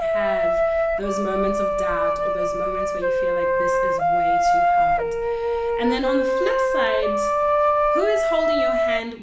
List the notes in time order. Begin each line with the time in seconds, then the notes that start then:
0.00 E5
1.01 D5
3.01 C5
3.99 F5
4.98 A#4
6.01 C5
7.01 D5
8.00 E5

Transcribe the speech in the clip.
have those moments of doubt or those moments where you feel like this is way too hard. And then on the flip side who is holding your hand